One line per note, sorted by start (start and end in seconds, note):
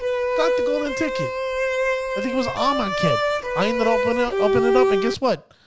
0.00 0.85 B4
0.85 2.56 C5
2.56 3.42 D5
3.42 4.28 B4
4.31 5.14 G4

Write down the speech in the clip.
Got the golden ticket. I think it was Amonkhet. I ended up opening it, it up, and guess what?